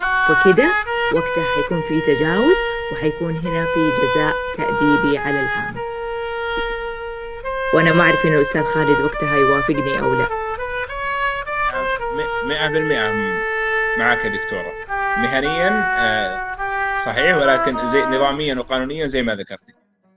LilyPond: \new Staff \with { instrumentName = "oboe" } { \time 4/4 \tempo 4 = 105 fis'4 gis'8 ais'8 b'4 ais'4~ | ais'2 b'2 | ais'4 gis'4 ais'2~ | ais'4 c''2 ais'4 |
d''4 c''8 ais'8 a'8 b'8 cis''4 | d''8 c''8 ais'4 a'2~ | a'2 g'4 fis'4~ | fis'4 g'4 fis'8 e'8 dis'4 | }